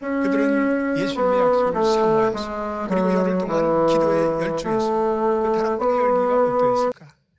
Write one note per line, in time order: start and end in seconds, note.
0.01 1.15 C#4
1.15 1.73 B3
1.73 2.31 A3
2.33 2.88 G#3
2.88 3.46 F#3
3.46 4.62 E3
4.63 5.78 A3
5.78 6.92 B3